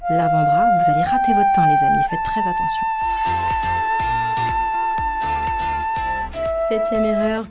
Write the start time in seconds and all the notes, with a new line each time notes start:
0.00 F5
1.05 G5
2.08 A5
6.33 E5